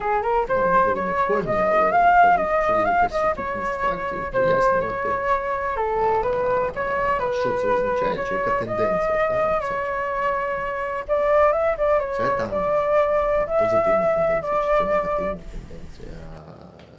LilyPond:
\new Staff \with { instrumentName = "flute" } { \time 4/4 \tempo 4 = 125 gis'8 ais'8 c''4 cis''4 dis''4 | f''4 dis''4 f''8 dis''8 cis''4~ | cis''4 c''4 cis''2 | a'4 b'4 cis''4 b'4~ |
b'4 cis''4 dis''2 | cis''2. d''4 | e''8 d''8 cis''4 d''2 | e''2 d''2 | }